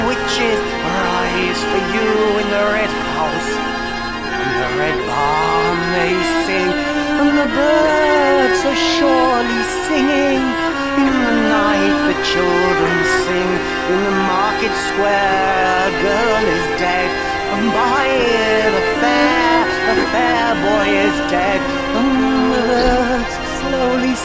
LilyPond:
\new Staff \with { instrumentName = "cello" } { \time 4/4 \tempo 4 = 84 gis'4 ais'4 gis'8 g'8 gis'4~ | gis'2 fis'4 gis'4 | fis'8 e'8 d'4. e'8 fis'4 | e'4 fis'4. e'8 cis'8 d'8~ |
d'4 g'4 fis'8 g'4.~ | g'4. a'2 g'8~ | g'4. a'4 d'8 e'8 fis'8 | e'8 d'4. cis'4 a4 | }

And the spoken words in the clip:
witches rise for you in the red house. From the red barn they sing, and the birds are surely singing. In the night the children sing, in the market square a girl is dead. And by the fair, the fair boy is dead, and the birds are slowly